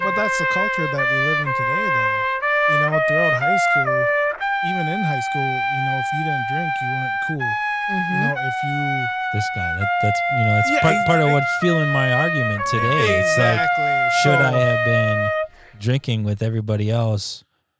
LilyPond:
\new Staff \with { instrumentName = "trumpet" } { \time 4/4 \tempo 4 = 124 c''2 d''4 c''4~ | c''4 d''4 dis''4 f''4 | d''4 g''2.~ | g''2.~ g''16 gis''8.~ |
gis''4~ gis''16 fis''2~ fis''8.~ | fis''16 f''2.~ f''8. | dis''2 cis''4 dis''4 | f''2 dis''2 | }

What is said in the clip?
But that's the culture that we live in today, though. You know, throughout high school, even in high school, you know, if you didn't drink, you weren't cool. Mhm. You know, if you this guy that that's you know that's Yeah, part, part of what's fueling my argument today it's like exactly. should I have been drinking with everybody else?